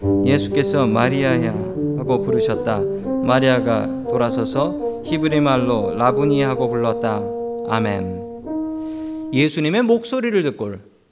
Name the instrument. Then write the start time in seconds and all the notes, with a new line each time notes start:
tuba
0.01 G2
0.50 G3
1.02 F#3
1.26 E3
1.51 F#3
1.74 D3
2.04 G3
2.26 A3
2.53 B3
2.76 G3
3.04 C4
4.05 A#3
4.27 C4
4.54 D4
4.79 A#3
5.06 D#4
5.29 D4
5.56 C4
5.79 A#3
6.05 G#3
6.54 A#3
8.46 D#4